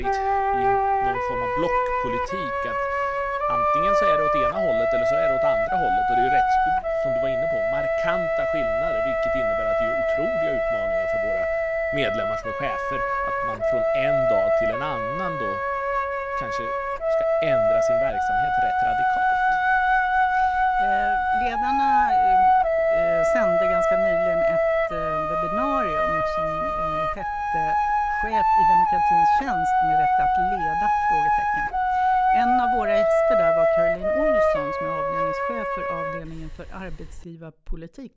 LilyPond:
\new Staff \with { instrumentName = "flute" } { \time 4/4 \tempo 4 = 53 g'4 b'4 cis''4 d''4 | e''4 fis''4 e''2~ | e''2. cis''4 | e''4 cis''2 e''4 |
fis''2. gis''8 fis''8 | e''2 dis''2 | gis''4 a''8 gis''8 fis''4 gis''4 | fis''4 e''4 dis''8 cis''4. | }